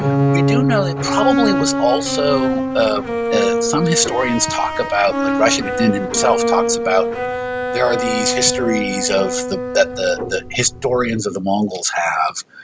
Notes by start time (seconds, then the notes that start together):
0.00 C#3
1.03 C#4
2.04 C4
3.05 A#3
4.07 D#4
5.09 C#4
5.61 B3
6.12 A#3
7.13 B3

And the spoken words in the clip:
We do know that probably was also uh, uh, some historians talk about, like Rashid ad-Din himself talks about. There are these histories of the that the, the historians of the Mongols have,